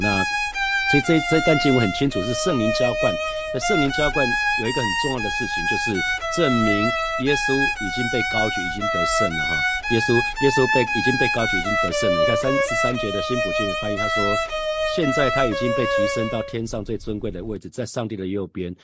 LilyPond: \new Staff \with { instrumentName = "violin" } { \time 4/4 \tempo 4 = 116 gis''4 g''4 f''2 | dis''2. f''8 fis''8 | gis''4 ais''4 gis''4. fis''8 | e''2 gis''4 fis''4~ |
fis''4 e''4 fis''4 gis''4 | a''4 gis''4 fis''8 e''8 d''4 | cis''8 e''8 dis''2 e''4 | dis''4 e''4 cis''2 | }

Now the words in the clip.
那所以这这段经文很清楚，是圣灵浇灌。那圣灵浇灌有一个很重要的事情，就是证明耶稣已经被高举，已经得胜了哈！耶稣耶稣被已经被高举，已经得胜了。你看三十三节的新普经文翻译，他说。现在他已经被提升到天上最尊贵的位置，在上帝的右边。